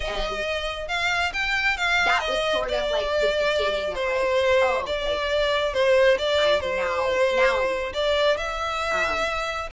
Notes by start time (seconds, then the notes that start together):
0.00 D#5
0.88 F5
1.33 G5
1.77 F5
2.19 D#5
2.68 D5
3.94 C5
4.86 D5
5.73 C5
6.18 D5
6.60 C5
7.93 D5
8.37 E5